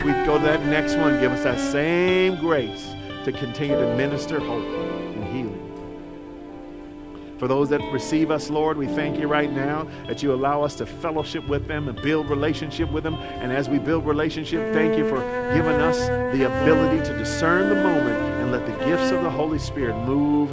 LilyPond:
\new Staff \with { instrumentName = "cello" } { \time 4/4 \tempo 4 = 99 fis'8 e'8 d'4. cis'8 d'4~ | d'1~ | d'1~ | d'1~ |
d'1~ | d'1 | a4 b2 c'4 | d'2. c'4 | }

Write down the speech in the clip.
we go to that next one, give us that same grace to continue to minister hope and healing. For those that receive us, Lord, we thank you right now that you allow us to fellowship with them and build relationship with them. And as we build relationship, thank you for giving us the ability to discern the moment and let the gifts of the Holy Spirit move